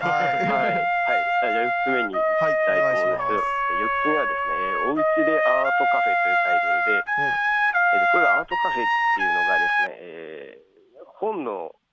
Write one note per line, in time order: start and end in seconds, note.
0.00 2.12 F5
2.12 3.18 D#5
3.18 4.94 C#5
4.96 5.64 D#5
5.64 7.06 F5
7.06 7.73 G#5
7.73 8.44 F5
8.50 9.19 A#5
9.19 9.87 G#5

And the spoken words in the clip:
はいはい。はい。じゃあ4つ目に行きたいと思うんですけど、はいお願いしますえ4つ目はですね、えーおうちでアートカフェというタイトルで、おえーでこれがアートカフェっていうのがですね、えー本の